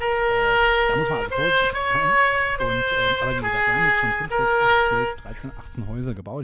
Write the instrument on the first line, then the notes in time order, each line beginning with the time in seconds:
oboe
0.00 A#4
1.31 C5
1.73 C#5
2.58 C5
3.42 G#4
4.30 A#4